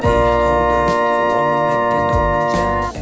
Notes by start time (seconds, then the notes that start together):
0.00 A#3 F4 D5 A#5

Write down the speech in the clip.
的日子，我们每天都能见。